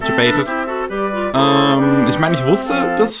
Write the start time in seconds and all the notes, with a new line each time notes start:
0.00 A3 C4 A4 E5
0.23 B3 D4
0.45 C4 E4 G4
0.66 F#4 A4
0.88 G3 G4 B4 D5
1.12 F4
1.32 A3 E4 A4 C5
1.75 B3 D4 G4 D5
2.20 C4 E5
2.64 F3 A4 F5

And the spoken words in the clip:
debated. Ähm, ich meine, ich wusste das